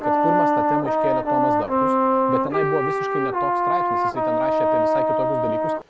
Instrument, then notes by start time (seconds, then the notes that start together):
trombone
0.00 D4
0.85 D#4
1.24 D4
1.66 C4
2.51 G4
3.33 F4
4.14 D#4